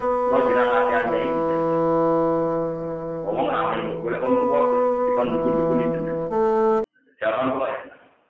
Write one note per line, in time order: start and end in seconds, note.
0.00 1.05 B3
1.05 4.21 E3
4.23 5.26 B3
5.26 6.29 E3
6.29 6.82 A3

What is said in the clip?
Mau bilang latihannya ini bisa. Ngomong rame, boleh ngomong tua, dikon dukun-dukun itu. Jangan lupa ya.